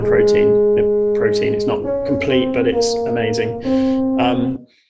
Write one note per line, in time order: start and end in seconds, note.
0.00 1.80 G#3
1.83 2.28 C#4
2.28 2.72 C4
2.72 3.63 A#3
3.64 4.55 C4